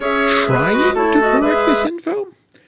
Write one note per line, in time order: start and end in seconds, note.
0.00 0.47 C#4
0.00 0.71 G#4
0.00 0.47 C#5
0.00 0.71 E5
0.47 0.93 G#3
0.47 0.94 B4
0.71 0.94 F#4
0.71 0.95 D#5
0.93 1.40 A3
0.93 1.18 E4
0.93 1.40 A4
0.93 1.19 C#5
1.19 1.41 F#4
1.19 1.41 D#5
1.40 1.87 G#3
1.40 1.87 G#4
1.40 1.87 B4
1.40 1.87 E5